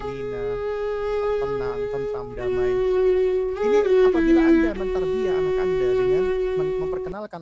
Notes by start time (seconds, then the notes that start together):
0.00 G#4
2.38 F#4
3.56 G#4
3.85 F#4
4.13 E4
4.76 F#4